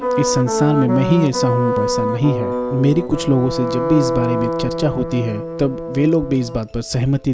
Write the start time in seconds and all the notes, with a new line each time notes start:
0.00 B3
0.45 A3
0.86 F#3
1.31 B3
2.20 B2
3.09 E3